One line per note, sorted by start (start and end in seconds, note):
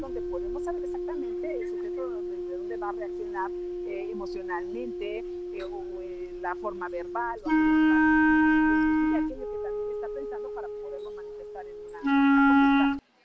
0.00 7.38 F4
7.45 9.29 D#4
9.29 12.03 G#4
12.03 12.95 C#4